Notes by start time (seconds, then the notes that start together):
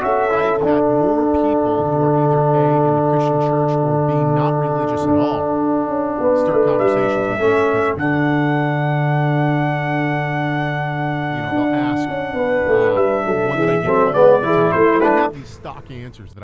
0.00 C#4 F#4 A4 E5
0.30 E4
0.60 D4 F#5
1.78 D3
5.01 D4
5.87 C#4
6.19 B3 B4
6.51 A3
6.78 G3 E5
7.38 A3 C#4 A4
7.96 D3 D4 F#5
11.49 D4
12.08 C#4
12.33 B3 B4
12.67 A3
12.95 G3 E5
13.25 F#3 A4
13.54 E3 G#4
13.84 F#3 C4 A4
14.12 G#3 B3 B4 D5
14.42 E3 E4 G#4
14.71 A3 E4 C5
15.00 D4 B4